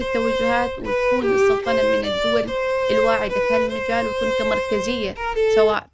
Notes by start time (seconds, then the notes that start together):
0.00 C5
0.84 B4
1.22 G4
1.64 C5
2.03 D5
2.47 C5
3.28 B4
3.68 C5
5.16 A#4
5.35 A4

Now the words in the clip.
التوجهات وتكون السلطنة من الدول الواعدة في هالمجال ويكون كمركزية سواء